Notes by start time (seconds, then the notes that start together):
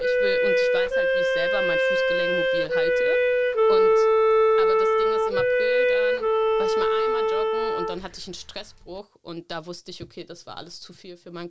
0.00 B4
0.89 C5
2.69 B4
3.55 A4
5.31 B4
6.20 A4